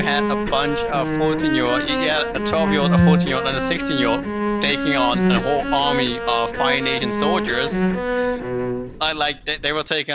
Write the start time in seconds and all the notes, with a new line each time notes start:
0.00 G#3
0.49 A#3
0.93 D#3
1.40 D#4
1.67 D4
1.87 C4
2.11 A#3
2.36 G#3
2.57 G3
2.81 F3
3.29 A#3
3.53 C4
3.76 C#4
4.24 G#3
4.71 C#4
5.13 F#3
5.38 A#3
5.62 C#4
5.82 B3
6.07 A#3
6.55 B3
6.79 A#3
7.00 G#3
7.49 A#3
7.71 F#3
7.93 B3
8.41 B2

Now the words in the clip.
had a bunch of fourteen-year-old, you you had a twelve-year-old, a fourteen-year-old, and a sixteen-year-old taking on a whole army of Fire Nation soldiers. I like they, they were taking